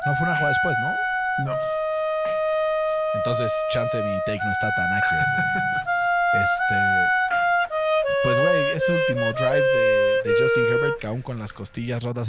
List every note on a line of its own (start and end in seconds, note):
0.00 1.45 F#5
1.45 4.38 D#5
4.38 5.84 F#5
5.85 6.58 F5
6.58 7.29 F#5
7.29 7.66 F5
7.69 8.03 D#5
8.03 8.76 C#5
8.77 9.14 C5
9.15 9.33 C#5
9.34 9.49 D#5
9.49 10.22 C5
10.24 10.98 A#4